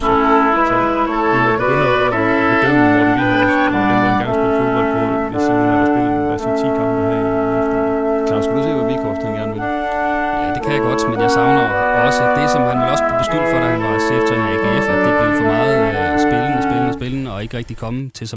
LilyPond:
<<
  \new Staff \with { instrumentName = "flute" } { \time 4/4 \tempo 4 = 113 a'4 b'4 cis''4 d''4 | e''4 fis''4 g''4 fis''4 | e''2 fis''2 | e''1~ |
e''2 fis''2 | cis''4 fis''4 d''2 | e''2 cis''2 | d''4 e''4 fis''2 | }
  \new Staff \with { instrumentName = "oboe" } { \time 4/4 e'2 a'4 b'4 | a'2 b'8 cis''8 d''4 | a'1~ | a'1~ |
a'1~ | a'4 fis'2. | e'4 gis'4 a'2~ | a'1 | }
  \new Staff \with { instrumentName = "clarinet" } { \time 4/4 cis'4 e'2 fis'4 | e'4 d'2. | cis'2 d'2 | cis'1~ |
cis'2 d'2 | e'4 cis'4 b2~ | b4 e'2. | d'4. cis'8 d'4 cis'4 | }
  \new Staff \with { instrumentName = "bassoon" } { \time 4/4 a4 gis4 a4 b4 | cis'4 d'4 b4 g4 | a2 d2 | a1~ |
a2 d'2 | a4 ais4 b2 | gis4 e4 a4. g8 | fis8 d8 a4 d2 | }
>>